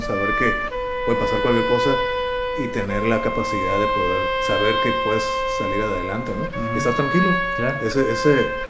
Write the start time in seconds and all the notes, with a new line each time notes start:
0.00 D5
0.70 B4
2.88 C5
6.52 C#5
7.95 C5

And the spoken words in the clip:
Saber que puede pasar cualquier cosa y tener la capacidad de poder saber que puedes salir adelante, ¿no? Y estar tranquilo. Claro. Ese, ese,